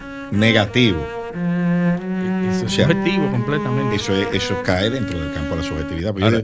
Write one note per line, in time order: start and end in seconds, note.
0.00 0.33 C#4
0.36 0.67 C4
0.67 1.33 A#3
1.34 1.99 F3
1.99 2.66 F#3
2.68 3.34 G3
3.35 4.00 G#3
4.00 4.33 A#3
4.34 4.65 B3
4.65 5.98 C#4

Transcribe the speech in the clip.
negativos e-, eso es subjetivo completamente. Eso, eso cae dentro del campo de la subjetividad.